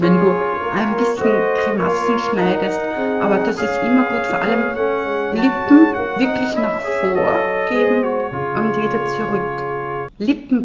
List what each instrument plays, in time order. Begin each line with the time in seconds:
0.00 tuba C#4, trombone F4, horn G#4, trumpet C#5
0.60 tuba A#3, horn A#4
1.16 tuba A3, trombone F#4, horn C5, trumpet D#5
1.76 tuba A#3, trombone F4, horn A#4, trumpet C#5
2.36 trombone D#4, tuba D#4, trumpet F#5
2.95 tuba C4, horn G#4
3.56 tuba C#4, trombone G#4, horn C#5, trumpet F5
4.45 tuba B3
4.75 tuba A3, trombone C#4, trumpet F#5
5.04 tuba G#3
5.31 tuba F#3, trombone F#4, trumpet A5
5.65 tuba G#3
5.93 tuba A#3, trumpet F#5
6.22 tuba C4, trombone D#4, horn D#5
6.52 tuba C#4, trombone E4, trumpet E5
6.82 trombone G#4, horn C#5
7.12 tuba F#3, trombone A4, trumpet D#5
7.70 tuba G#3, trombone G#4, horn C5
8.02 trombone F#4, trumpet C#5
8.31 tuba C#3, trombone F4, horn G#4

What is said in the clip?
wenn du ein bisschen Grimassen schneidest. Aber das ist immer gut, vor allem Lippen wirklich nach vor geben und wieder zurück. Lippen